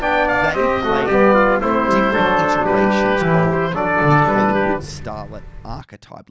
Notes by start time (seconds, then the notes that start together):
0.00 B3 D4 D5 G5
0.27 F5
0.52 C4 G4 D#5
0.83 A3 F#4
1.05 G3 G4 D5
1.11 B3
1.34 F4
1.61 A3 C4 E4 C5
1.85 G3
2.12 F#3 D4 A4
2.65 G3 G4 B4
3.20 E3 E4
3.51 C5
3.73 F#3 D4 A4 D5
4.01 D3
4.24 G3 B4
4.54 G4